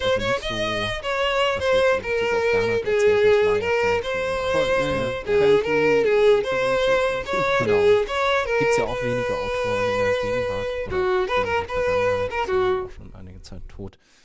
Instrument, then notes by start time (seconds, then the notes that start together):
violin
0.00 C5
0.19 C#5
0.41 D#5
1.02 C#5
1.59 C5
2.02 A#4
2.85 G#4
3.60 A#4
4.03 C5
5.26 G#4
5.64 A#4
6.04 G#4
6.43 C5
7.25 C#5
7.65 G#4
8.07 C#5
8.45 A#4
8.87 B4
10.91 F#4
11.28 B4
11.44 A#4
11.68 B4
12.30 A#4
12.47 F#4